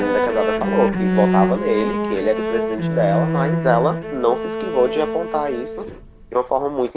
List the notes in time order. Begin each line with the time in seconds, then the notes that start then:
0.00 B3
0.30 A3
0.62 G3
0.94 F#3
1.55 G#3
2.17 A3
2.78 E3
4.01 A3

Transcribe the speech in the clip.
Linda Quebrada falou que votava nele, que ele era o presidente dela, mas ela não se esquivou de apontar isso de uma forma muito